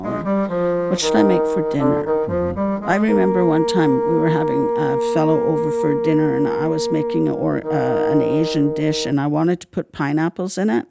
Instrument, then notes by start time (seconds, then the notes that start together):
bassoon
0.03 G#3
0.24 G3
0.48 F3
1.00 D#3
1.78 D3
2.04 D#3
2.27 F3
2.55 G3
2.80 G#3
3.06 A#3
7.62 D#3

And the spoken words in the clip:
Or what should I make for dinner? Mm-hmm. I remember one time we were having a fellow over for dinner, and I was making a, or uh, an Asian dish, and I wanted to put pineapples in it.